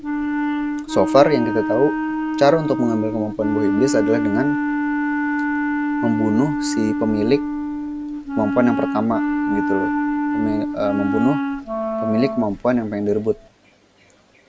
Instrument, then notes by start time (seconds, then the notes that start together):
clarinet
0.00 D4
0.85 D#4
3.36 D4
8.24 C#4
9.08 D4
10.77 C#4
11.63 A3